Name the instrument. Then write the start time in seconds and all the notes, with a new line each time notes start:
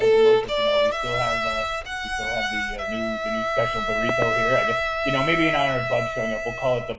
violin
0.00 A4
0.48 D5
0.91 E5
1.85 F#5
2.77 E5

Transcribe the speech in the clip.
I'll promote that. You know, we still have uh, we still have the uh, new the new special burrito here. I guess you know maybe in honor of Bub showing up, we'll call it the